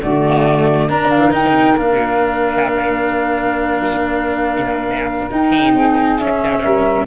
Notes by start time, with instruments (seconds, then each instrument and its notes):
0.00 tuba D3, cello A3, saxophone F#4, flute D5
0.89 cello D4, tuba D4, saxophone A#4, flute A#5
1.10 flute F5
1.30 cello D#4, tuba D#4, flute G5
1.77 tuba A#3, cello D4, flute F5
5.31 cello D#4, tuba D#4, flute G5
5.74 tuba C4, saxophone G#4
6.18 tuba C#4, cello C#4, flute E5
6.62 tuba G3, saxophone A#4